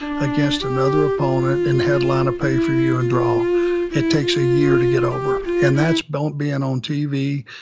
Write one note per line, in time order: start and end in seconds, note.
0.00 0.60 D4
0.60 1.18 G4
1.18 2.39 F4
2.40 2.99 E4
2.99 3.90 F4
3.91 4.21 E4
4.21 5.11 F4
5.11 5.41 G4
5.45 5.74 F4
5.74 6.01 E4